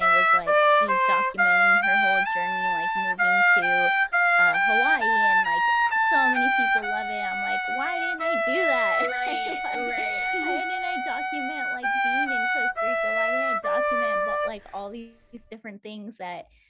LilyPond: \new Staff \with { instrumentName = "trumpet" } { \time 4/4 \tempo 4 = 132 e''4 d''4 c''4 f''4 | g''4 a''2 f''4 | g''4 f''4 g''4 a''4 | ais''4 a''4 g''4 fis''4~ |
fis''2 e''2 | fis''1~ | fis''2 g''4 fis''4 | e''2 d''2 | }